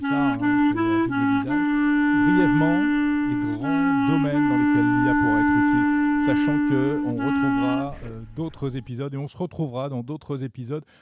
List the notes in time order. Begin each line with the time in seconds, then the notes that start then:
0.00 C#4
0.39 D4
0.74 E4
1.08 C#4
1.46 D4
3.59 C#4
4.30 D4
7.15 C#4